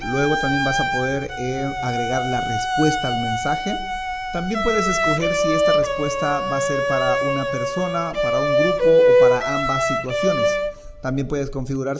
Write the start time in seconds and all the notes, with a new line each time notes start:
0.00 G5
1.28 F#5
4.54 E5
5.21 D5
5.84 C#5
8.14 D5
8.80 B4
9.40 E5
10.09 D5